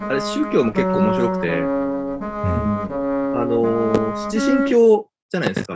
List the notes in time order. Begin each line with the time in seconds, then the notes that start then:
0.00 G#3
0.74 F#3
1.46 C#3
2.19 G#3
2.88 C#3
3.62 G#3
4.34 C#4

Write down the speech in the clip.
あれ、宗教も結構面白くて、ううんん。あのー七神教じゃないですか。